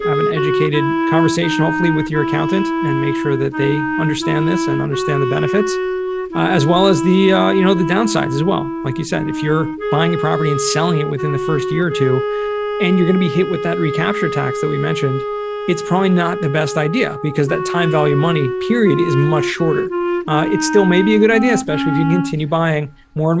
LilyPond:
\new Staff \with { instrumentName = "clarinet" } { \time 4/4 \tempo 4 = 86 gis'8 fis'8 e'4 dis'4 e'4~ | e'4 dis'4 e'4 fis'4~ | fis'4 e'2.~ | e'4 dis'4 gis'2 |
fis'4 gis'2.~ | gis'1~ | gis'4 fis'2 f'4 | fis'8 f'8 dis'4. c'8 cis'4 | }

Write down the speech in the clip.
Have an educated conversation hopefully with your accountant and make sure that they understand this and understand the benefits uh, as well as the uh, you know the downsides as well. Like you said if you're buying a property and selling it within the first year or two and you're going to be hit with that recapture tax that we mentioned it's probably not the best idea because that time value money period is much shorter uh, it still may be a good idea, especially if you continue buying more and